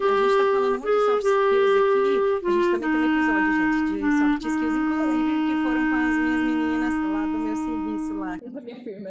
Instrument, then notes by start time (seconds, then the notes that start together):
clarinet
0.00 G4
0.82 G#4
1.22 G4
2.42 F4
2.79 D#4
3.98 D4
4.40 D#4